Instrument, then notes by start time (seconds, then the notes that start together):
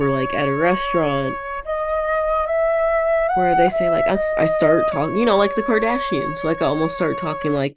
flute
0.00 C#5
1.64 D#5
2.46 E5
3.28 F#5
3.71 E5
4.13 D#5
4.91 C#5